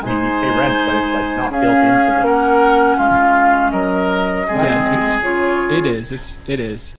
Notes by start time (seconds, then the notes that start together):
0.00 G#3 D#4 C5 G#5
1.48 C#4 G#4 F5
2.22 A#3 A#4 F#5
2.97 G#3 F4 F5
3.70 F#3 A#4 D#5
4.47 G#3 C4 G#4
5.20 C#3 F4 C#5